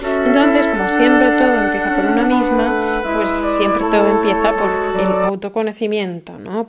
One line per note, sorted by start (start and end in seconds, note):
0.00 0.76 C#4
0.00 0.36 F#4
0.00 2.29 A4
0.00 0.76 E5
0.36 0.74 E4
0.76 1.88 D4
0.76 3.03 D4
0.76 3.03 F#5
1.88 2.26 C#4
2.29 2.64 B3
2.29 3.81 B4
2.64 3.02 A3
3.03 3.79 G#3
3.03 4.55 E4
3.03 3.41 E5
3.42 3.78 D5
3.78 4.54 A3
3.78 5.29 A4
3.78 4.92 C#5
4.54 4.92 G#3
4.54 5.29 F#4
4.93 5.29 F#3
4.93 5.29 D5